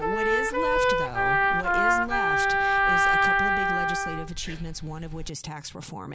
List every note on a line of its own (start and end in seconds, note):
0.00 0.53 A4
0.53 1.08 B4
1.14 1.63 G4
1.63 2.04 F4
2.10 4.30 G4